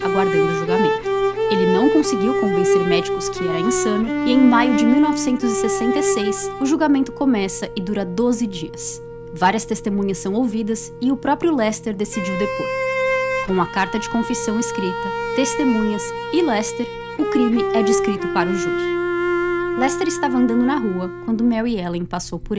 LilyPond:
\new Staff \with { instrumentName = "violin" } { \time 4/4 \tempo 4 = 89 g'4 a'8 g'8 a'4 g'4~ | g'4 fis'4 d'2 | g'2 ais'2~ | ais'1~ |
ais'2 c''2 | ais'1~ | ais'4. gis'8 g'4 f'4~ | f'1 | }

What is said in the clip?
aguardando o julgamento. Ele não conseguiu convencer médicos que era insano, e em maio de 1966, o julgamento começa e dura 12 dias. Várias testemunhas são ouvidas e o próprio Lester decidiu depor. Com a carta de confissão escrita, testemunhas e Lester, o crime é descrito para o júri. Lester estava andando na rua quando Mary Ellen passou por